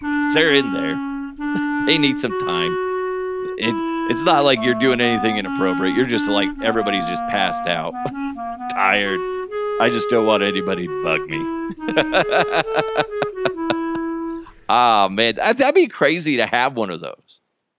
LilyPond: \new Staff \with { instrumentName = "clarinet" } { \time 4/4 \tempo 4 = 133 d'4 cis'2 d'4~ | d'4 fis'2. | e'2 a4 b4 | cis'4. d'4 cis'16 b16 ais4~ |
ais4. b8 cis'8 ais8 b4 | fis'4 gis'2. | fis'4 e'4 dis'4 gis'4 | a'4 gis'8 fis'8 e'2 | }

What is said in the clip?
They're in there. they need some time. It, it's not like you're doing anything inappropriate. You're just like everybody's just passed out, tired. I just don't want anybody to bug me. Ah, man, that- that'd be crazy to have one of those.